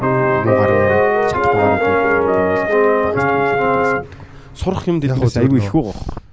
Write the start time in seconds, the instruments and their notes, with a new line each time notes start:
0.00 tuba C3, trombone D#4, horn G4, trumpet C5
0.44 tuba C4, trombone G4, horn C5, trumpet D#5
0.68 tuba A#3
0.88 tuba G#3, trombone F#4
1.14 horn A#4
1.33 tuba C#4, trombone F4, horn G#4, trumpet F5
1.57 tuba C4, trombone D#4
1.77 tuba A#3, trombone C#4, horn A#4
2.02 tuba G#3
2.25 tuba F#3, trumpet D#5
2.66 tuba G#3, trombone C4, horn G#4
3.12 tuba C#3, trombone C#4, trumpet F5
3.57 trombone C4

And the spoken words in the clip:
муугаар нь яриад чадахгүй гарууд гээд ингээд тийм ойлголт багаас төрүүлээд идэв гэсэн мэдгүй. Сурах юм хөө айгүй их байгаа.